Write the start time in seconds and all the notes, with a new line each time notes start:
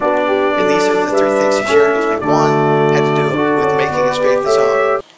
0.00 B3 D4 F#4 D5
0.27 G4
0.56 F#3 A4
1.08 G3 B4 E5
1.66 A3 C#4 A4
1.94 E4
2.20 D3 A3 F#4 D5
3.30 D4 F#4 A4
3.61 C#4
3.89 B3 B4
4.19 G4
4.44 A3 C#5 E5